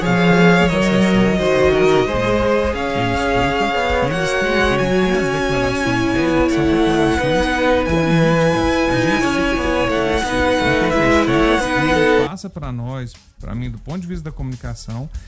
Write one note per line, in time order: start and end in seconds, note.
0.00 0.69 F3
0.00 0.68 G#4
0.00 1.37 C#5
0.00 0.68 F5
0.68 1.38 F#3
0.68 1.38 A#4
0.68 2.72 D#5
1.37 2.05 D#3
1.37 2.06 F#4
1.37 1.72 C5
1.73 2.06 A#4
2.05 2.73 G#3
2.05 4.13 G#4
2.05 2.75 C5
2.73 3.74 C#4
2.73 7.17 C#5
2.73 4.10 F5
3.74 4.09 B3
4.10 4.44 A#3
4.10 5.83 F#4
4.10 4.78 F#5
4.44 4.78 G#3
4.78 5.13 F#3
4.78 6.48 G#5
5.15 6.15 C#4
5.83 7.19 E4
6.15 6.49 B3
6.50 7.18 A3
6.50 7.85 F#5
7.17 7.87 B3
7.17 7.88 D#4
7.17 9.20 B4
7.85 8.55 E3
7.85 10.24 E4
7.85 9.89 G#5
8.55 8.89 E4
8.91 9.23 D#4
9.20 9.56 C#4
9.20 10.22 C#5
9.56 9.88 B3
9.88 10.22 A3
9.88 10.90 F#5
10.23 10.57 B3
10.23 10.92 D#4
10.23 11.27 B4
10.59 10.93 A3
10.90 11.27 G#3
10.90 11.60 E4
10.90 11.24 E5
11.26 11.58 A3
11.26 11.61 C#5
11.26 12.27 F#5
11.58 12.26 B3
11.58 12.27 D#4
11.58 11.93 B4
11.93 12.27 A4